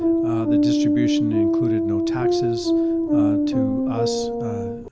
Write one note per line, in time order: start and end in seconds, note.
0.00 0.43 E4
0.43 1.31 D4
1.31 2.19 E4
2.19 2.63 F4
2.63 3.07 E4
3.07 3.51 D4
3.51 3.94 C4
3.94 4.82 A#3